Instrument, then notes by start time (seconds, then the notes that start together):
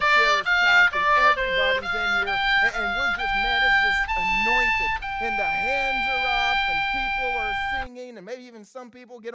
oboe
0.00 D5
0.45 F5
0.92 D5
1.36 C5
1.82 F5
2.26 G5
2.73 F5
3.17 G5
4.07 A5
5.01 G5